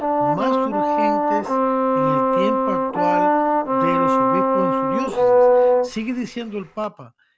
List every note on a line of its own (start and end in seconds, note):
0.00 0.37 D4
0.37 0.70 C4
0.70 1.43 D4
1.47 2.93 C4
2.95 3.65 D4
3.65 5.11 C4
5.14 5.87 B3